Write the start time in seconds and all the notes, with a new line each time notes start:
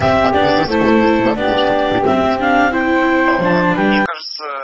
0.00 C4 G4 E5
0.33 B3 D4 D5
0.67 A3 E4 A4 C5
1.35 B3 D4 G4 D5
2.04 C4 E5
2.39 D4 F5
2.71 E4 C5 G5
3.38 F3 D4 A5
3.74 G3 B4 G5